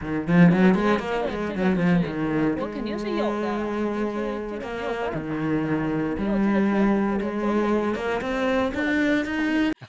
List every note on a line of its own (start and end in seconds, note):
0.01 0.27 D#3
0.27 0.52 F3
0.52 0.74 F#3
0.74 0.99 G#3
0.99 1.24 A#3
1.29 1.55 G#3
1.55 1.76 F#3
1.76 2.02 F3
2.06 2.57 D#3
2.59 4.61 G#3
4.61 5.12 A#3
5.14 6.17 D#3
6.17 7.20 G3
7.21 7.95 G#3
7.95 8.20 A#3
8.21 8.72 C4
8.74 9.25 D4
9.25 9.73 D#4